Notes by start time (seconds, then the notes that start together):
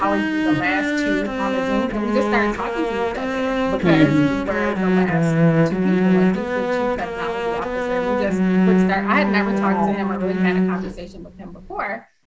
0.00 D#4
0.64 D4
1.25 C4
1.91 G#3
2.55 A#3
3.15 C4
3.82 C#4
4.49 G#3
4.76 F#3
5.09 E3
5.71 F#3
6.35 B3
6.99 A#3
7.62 B3
8.28 F#3
8.92 G3
10.19 F#3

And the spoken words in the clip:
always be the mm-hmm. last two on the Zoom, and we just started talking to each other because mm-hmm. we were the last two people. Like he's the chief technology officer, and we just would start. I had never talked to him or really had a conversation with him before,